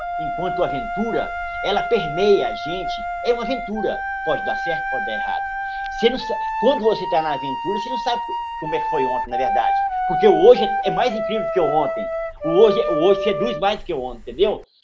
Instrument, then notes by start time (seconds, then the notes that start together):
flute
0.00 F5
3.74 G5
6.18 A5
6.82 A#5
8.64 A5
9.30 G5
9.88 F#5
10.54 G5
10.82 F#5
11.09 E5
12.40 D5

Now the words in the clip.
enquanto aventura, ela permeia a gente. É uma aventura. Pode dar certo, pode dar errado. Você não, quando você está na aventura, você não sabe como é que foi ontem, na verdade. Porque o hoje é mais incrível do que o ontem. O hoje, o hoje seduz mais do que o ontem, entendeu?